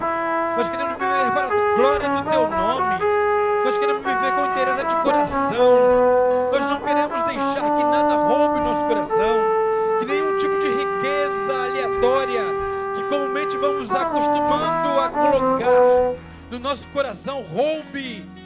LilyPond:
\new Staff \with { instrumentName = "trombone" } { \time 4/4 \tempo 4 = 119 e'2 fis'4 gis'4 | cis'8 dis'8 e'8 fis'8 gis'2 | fis'4. e'8 d'8 cis'8 b4~ | b4 cis'8 d'8 e'8 cis'8 d'4~ |
d'2 a'2 | g'1~ | g'2.~ g'8 fis'16 e'16 | d'4 e'4 d'8 c'8 b4 | }